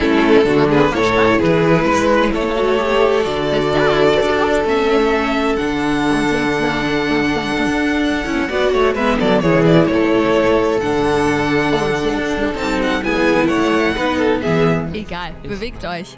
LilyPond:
<<
  \new Staff \with { instrumentName = "violin" } { \time 4/4 \tempo 4 = 129 a'4. b'8 cis''4 b'4~ | b'4 cis''2 d''4~ | d''2 e''2 | fis''1~ |
fis''2.~ fis''16 e''8 d''16~ | d''16 cis''8 d''8 cis''2 fis''8.~ | fis''2. a''8 fis''8 | gis''4 fis''2 e''4 | }
  \new Staff \with { instrumentName = "violin" } { \time 4/4 e'4 fis'8 gis'8 a'4 gis'4 | b'4 a'2.~ | a'1~ | a'1~ |
a'2~ a'16 d''8 cis''8 b'8 a'16~ | a'16 gis'4 a'2~ a'8.~ | a'1 | gis'4 cis''4 b'8 a'8 gis'4 | }
  \new Staff \with { instrumentName = "viola" } { \time 4/4 cis'4 d'4 e'2~ | e'4. fis'8 g'4 fis'4~ | fis'2 cis'2 | d'1~ |
d'4.~ d'16 e'8 fis'4 b8.~ | b16 e'2. d'8.~ | d'2. dis'4 | e'2 dis'4 b4 | }
  \new Staff \with { instrumentName = "cello" } { \time 4/4 a4 d4 a,4 e4 | gis4 a2 d4~ | d4 d'4 a2 | d1~ |
d16 d'4. cis'8 b8 a8 gis8 fis16~ | fis16 e4 a2 d8.~ | d2 d'4 c'4 | b4 a4 b4 e4 | }
>>